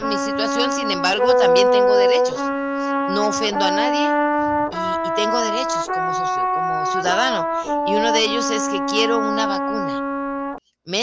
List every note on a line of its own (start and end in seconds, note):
0.01 1.17 C#4
1.17 2.34 B3
2.34 3.52 C#4
3.53 4.71 D4
4.72 5.88 E4
5.88 7.05 F#4
7.07 7.65 E4
7.65 8.22 D4
8.22 10.58 C#4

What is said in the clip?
mi situación, sin embargo, también tengo derechos. No ofendo a nadie y, tengo derechos como, como ciudadano. Y uno de ellos es que quiero una vacuna. Me